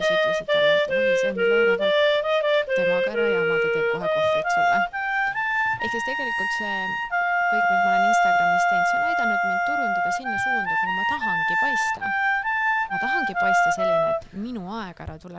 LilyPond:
\new Staff \with { instrumentName = "clarinet" } { \time 4/4 \tempo 4 = 135 dis''4 d''4 c''4 ais'4 | d''4 dis''8 d''8 c''4 ais'4~ | ais'4 dis''4 f''4 g''4 | a''4 ais''2. |
f''1~ | f''2. g''4 | a''8 ais''8. a''4.~ a''16 g''4 | a''4 g''4 f''4 e''4 | }